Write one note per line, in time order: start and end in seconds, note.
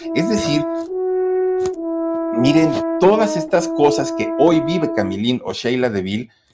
0.00 0.86 E4
0.86 1.73 F#4
1.73 3.03 E4
3.03 3.47 D#4
3.48 5.21 E4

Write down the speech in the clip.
Es decir, Miren, todas estas cosas que hoy vive Camilín o Sheila Deville